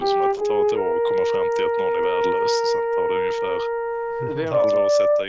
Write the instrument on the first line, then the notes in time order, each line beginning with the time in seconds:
horn
0.00 G4
0.37 G#4
0.75 A#4
4.50 D5